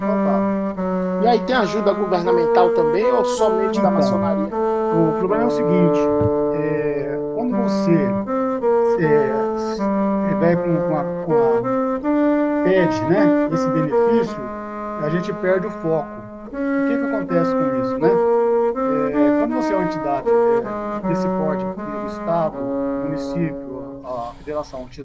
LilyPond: \new Staff \with { instrumentName = "bassoon" } { \time 4/4 \tempo 4 = 80 g4 fis4 gis4 ais4 | b8 a8 g4 a4 d4~ | d2 g4 c'8 ais8 | a4 g4 f4 ais8 c'8 |
d'4 dis'8 d'8 c'8 ais8 gis4~ | gis2 cis'4 c'4 | ais4 c'8 d'8 dis'4 ais8 gis8 | fis4 gis4 cis2 | }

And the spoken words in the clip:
faltado. E aí tem ajuda governamental também ou somente então, da maçonaria? O problema é o seguinte: é, quando você é, vai com, com, a, com a, pede né, esse benefício, a gente perde o foco. O que, que acontece com isso? Né? É, quando você é uma entidade é, desse porte, que o Estado, o município, a federação te